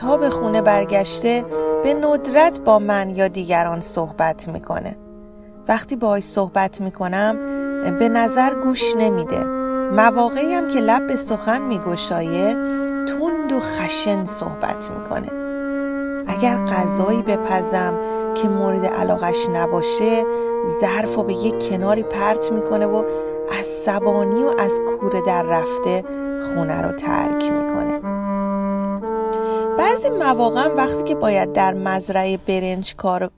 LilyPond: \new Staff \with { instrumentName = "bassoon" } { \time 4/4 \tempo 4 = 60 e4. dis8 cis4 gis4~ | gis2.~ gis16 cis'8.~ | cis'16 c'8 ais8 c'4 cis'4 gis8.~ | gis16 cis'4 dis'4 gis4 cis'8.~ |
cis'16 g4 a2 ais8.~ | ais4 ais,4 dis2 | ais4 b4 cis'4 d'4 | g4 a4 d2 | }